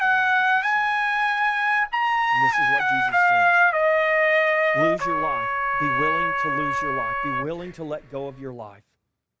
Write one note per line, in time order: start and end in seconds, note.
0.00 0.62 F#5
0.62 1.88 G#5
1.91 2.52 A#5
2.52 2.79 G#5
2.79 3.10 F#5
3.11 3.72 F5
3.72 4.97 D#5
4.99 7.49 C#5